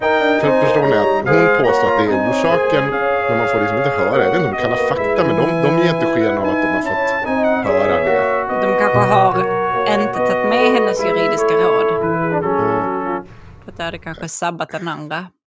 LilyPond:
<<
  \new Staff \with { instrumentName = "trumpet" } { \time 4/4 \tempo 4 = 145 g''4 gis''4 ais''4 f''4 | ais''4 gis''2 f''4~ | f''2 fis''4 dis''4 | e''8 gis''2~ gis''8 fis''8 gis''8~ |
gis''8 a''4 gis''8 fis''8 e''4.~ | e''8 dis''2 cis''4.~ | cis''8 dis''2 e''4 cis''8~ | cis''4 b'4 a'2 | }
  \new Staff \with { instrumentName = "horn" } { \time 4/4 ais'4 c''4 cis''4 c''4 | cis''4 dis''8 cis''8 c''4 cis''4~ | cis''2. b'4~ | b'1~ |
b'8 cis''4 dis''4 cis''4.~ | cis''8 b'2 ais'4 cis''8~ | cis''8 b'2. a'8~ | a'4. gis'4. fis'8 f'8 | }
  \new Staff \with { instrumentName = "trombone" } { \time 4/4 dis'2. gis'4 | fis'8 f'8 dis'4 gis'2~ | gis'2 fis'2 | e'1~ |
e'4. dis'4 gis'4 fis'8~ | fis'1~ | fis'2~ fis'8 e'4.~ | e'4.~ e'16 d'16 cis'2 | }
  \new Staff \with { instrumentName = "tuba" } { \time 4/4 dis'8 d'8 c'8 ais8 gis8 g8 gis4 | ais4 c'4 ais8 gis8 cis'4~ | cis'2 ais4 b8 ais8 | gis8 e2 e'4 dis'8~ |
dis'8 cis'4 c'4 cis'8 b8 ais8~ | ais8 b4 b,4 fis4 ais8~ | ais8 b4 a4 gis4 a8~ | a4 e4 fis2 | }
>>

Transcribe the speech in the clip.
För, förstår ni att hon påstår att det är orsaken, men man får liksom inte höra. Jag vet inte om Kalla fakta, men de, de ger inte sken av att de har fått höra det. De kanske har inte tagit med hennes juridiska råd. Ja, För att det hade kanske sabbat den andra.